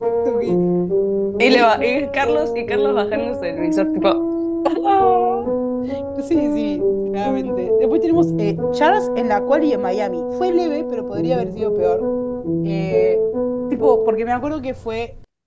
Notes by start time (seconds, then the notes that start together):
0.01 A#3
0.46 F3
0.88 G3
1.33 G#3
1.77 C#4
2.23 A#3
2.67 G#3
3.13 C#4
3.57 D#4
3.99 E4
4.99 A#3
5.44 B3
5.87 C#4
6.33 D4
6.78 G3
7.24 C4
7.45 B3
7.65 A3
8.12 E3
8.58 B3
11.14 E3
11.33 F#3
11.58 G#3
11.79 A3
12.00 B3
12.44 E3
12.90 A3
13.33 B3
13.79 A3